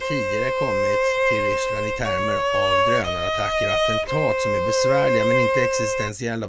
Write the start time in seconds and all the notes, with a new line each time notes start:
0.00 C5
2.03 C#5
3.04 D#5
4.07 C5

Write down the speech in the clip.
tidigare kommit till Ryssland i termer av drönarattacker och attentat som är besvärliga men inte existentiella